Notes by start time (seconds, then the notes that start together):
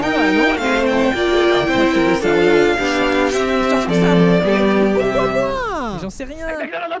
0.00 D#4 A#4 G5
0.55 A3 C4 C5 F5
0.86 G5
1.14 A#3 F4 D5
1.63 C4 E4 C5
1.93 A#4
2.20 D4 F4 A4 F5
2.77 B3 D4 G4
3.32 C4 E5
3.87 F3 A4 D5
4.40 G3 B3 G4
4.96 C3 G3 E5